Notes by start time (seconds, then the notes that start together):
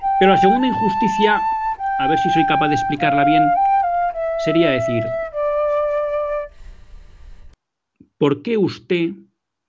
0.00 G5
0.57 A5
1.77 G5
2.98 F5
3.55 G5
3.82 F5
4.12 E5
5.31 D5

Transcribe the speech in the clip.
Pero la segunda injusticia, a ver si soy capaz de explicarla bien, sería decir, ¿por qué usted